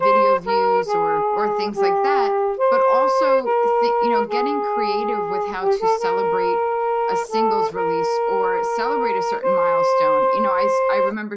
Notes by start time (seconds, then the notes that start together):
0.00 C5
0.45 A#4
0.85 G#4
1.74 G4
2.57 C5
3.42 A#4
4.26 G#4
5.57 G4
5.79 A4
5.98 A#4
7.28 A4
7.73 A#4
9.41 C5